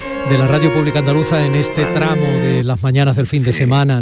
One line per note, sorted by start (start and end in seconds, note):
0.00 0.86 A#3
0.00 0.46 C#4
0.00 0.43 C5
0.00 0.85 C#5
0.43 0.86 F4
0.43 1.74 A#4
0.85 1.76 D#3
0.85 1.74 F#4
0.85 2.61 C5
1.74 2.61 F3
1.74 2.19 F4
1.74 2.61 A4
2.19 2.61 D#4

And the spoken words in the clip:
de la Radio Pública Andaluza en este tramo de las mañanas del fin de semana,